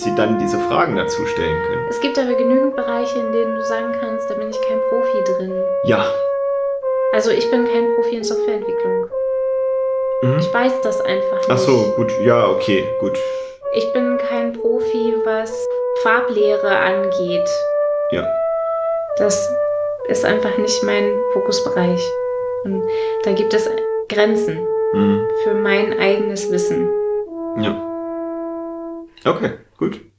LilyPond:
\new Staff \with { instrumentName = "horn" } { \time 4/4 \tempo 4 = 66 f'4 ais'4. c''8 cis''4~ | cis''4 c''4 cis''4. c''8 | ais'4 gis'8 ais'8 c''2~ | c''2. cis''4 |
a'4 b'4 cis''4 d''4 | e''4 d''4 b'2~ | b'4 a'4. gis'8 a'4~ | a'4 gis'4 e'2 | }